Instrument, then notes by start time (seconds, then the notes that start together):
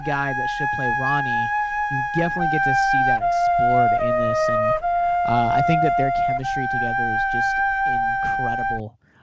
flute
0.00 G#5
2.38 G5
3.20 F5
3.98 D#5
4.80 F5
6.41 G5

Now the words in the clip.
guy that should play Ronnie. You definitely get to see that explored in this, and uh, I think that their chemistry together is just incredible.